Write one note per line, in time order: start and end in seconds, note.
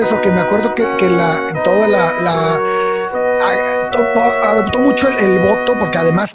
0.00 0.79 B3
0.00 0.79 D#4
0.00 1.53 F#4
0.00 0.78 B4
0.79 1.56 A#3
0.79 1.54 C#4
0.79 1.54 F#5
1.53 2.32 B3
1.53 1.93 D#4
1.53 2.31 B4
1.53 2.32 D#5
1.95 2.34 E4
2.32 3.10 F#3
2.32 6.22 F#4
2.32 3.10 A#4
2.32 3.12 C#5
3.10 3.90 B3
3.10 3.88 B4
3.10 3.90 D#5
3.89 4.69 A#3
3.89 4.67 C#5
3.89 4.68 E5
4.68 6.22 B3
4.68 6.22 B4
4.68 6.22 D#5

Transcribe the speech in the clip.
eso, que me acuerdo que, que la, toda la adoptó mucho el, voto, porque además